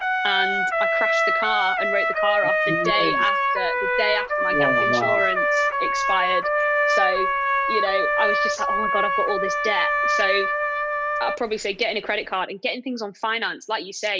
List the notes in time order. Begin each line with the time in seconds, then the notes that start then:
0.00 F#5
0.71 E5
1.43 F#5
1.78 E5
2.14 D#5
2.84 C#5
3.55 B4
4.29 D5
5.01 E5
5.35 D5
5.71 C#5
6.42 D5
7.14 C#5
7.85 D5
8.58 C#5
9.28 D5